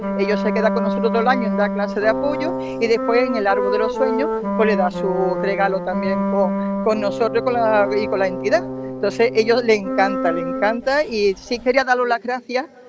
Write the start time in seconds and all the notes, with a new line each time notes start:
0.00 G3
1.98 C3
2.94 C4
3.46 B3
3.93 A3
4.41 G3
4.92 F3
5.89 G3
6.89 C3
9.82 C4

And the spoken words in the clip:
Ellos se quedan con nosotros todo el año en dar clase de apoyo y después en el árbol de los sueños pues le da su regalo también con, con nosotros con la, y con la entidad. Entonces ellos le encanta, le encanta y sí quería darles las gracias